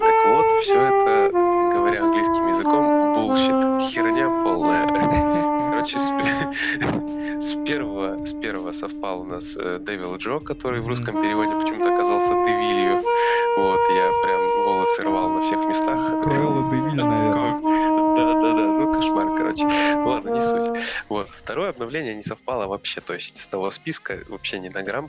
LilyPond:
\new Staff \with { instrumentName = "saxophone" } { \time 4/4 \tempo 4 = 92 a'4 g'4 f'4 e'4 | d'4 c'4 e'4 d'4~ | d'4 cis'4 d'2~ | d'1~ |
d'4 dis'4 f'2 | ais'2. dis'4~ | dis'2 d'4 dis'4~ | dis'2 d'4 ais4 | }